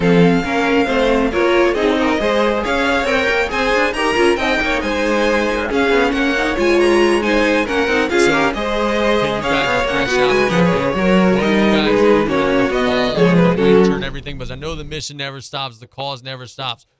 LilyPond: <<
  \new Staff \with { instrumentName = "violin" } { \time 4/4 \tempo 4 = 137 f''2. cis''4 | dis''2 f''4 g''4 | gis''4 ais''4 g''4 gis''4~ | gis''4 f''4 fis''4 gis''8 ais''8~ |
ais''8 gis''4 fis''4 f''4 dis''8~ | dis''4. f''4 fis''4 gis''8 | fis''16 cis''4.~ cis''16 dis''4 b'4 | cis''4 dis''4 cis''8 b'8 a'4 | }
  \new Staff \with { instrumentName = "violin" } { \time 4/4 a'4 ais'4 c''4 ais'4 | gis'8 ais'8 c''4 cis''2 | c''4 ais'4 dis''8 cis''8 c''4~ | c''4 gis'4 cis''2~ |
cis''8 c''4 ais'4 gis'8 ais'8 c''8~ | c''4. cis''4. b'4~ | b'4 ais'2 gis'4 | fis'2 gis'4 fis'4 | }
  \new Staff \with { instrumentName = "viola" } { \time 4/4 c'4 cis'4 c'4 f'4 | dis'4 gis'2 ais'4 | gis'4 g'8 f'8 dis'2~ | dis'4 cis'4. dis'8 f'4~ |
f'8 dis'4 cis'8 dis'8 f'8 g'8 gis'8~ | gis'2~ gis'8 cis'8 fis'4 | gis'4 fis'4 dis'2 | cis'4 b4 gis4 cis'4 | }
  \new Staff \with { instrumentName = "cello" } { \time 4/4 f4 ais4 a4 ais4 | c'4 gis4 cis'4 c'8 ais8 | c'8 d'8 dis'8 cis'8 c'8 ais8 gis4~ | gis4 cis'8 b8 ais4 gis4~ |
gis4. ais8 c'8 cis'4 gis8~ | gis4. cis'8 b8 ais8 b8 gis8 | f8 cis8 fis4 g4 gis4 | ais4 b4 f4 fis4 | }
>>